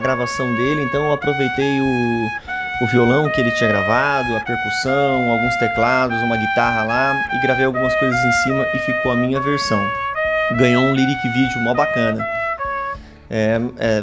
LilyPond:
\new Staff \with { instrumentName = "trumpet" } { \time 4/4 \tempo 4 = 148 cis''2. fis''4 | gis''2 fis''2 | dis''2 gis''4 fis''4 | f''2. g''4~ |
g''4 gis''4 g''4 dis''4 | f''4 dis''2 cis''4~ | cis''4 dis''4 e''4 fis''4~ | fis''4 dis''4 e''4 cis''4 | }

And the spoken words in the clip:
gravação dele, então eu aproveitei o, o violão que ele tinha gravado, a percussão, alguns teclados, uma guitarra lá e gravei algumas coisas em cima e ficou a minha versão. Ganhou um lyric vídeo mó bacana. É, é,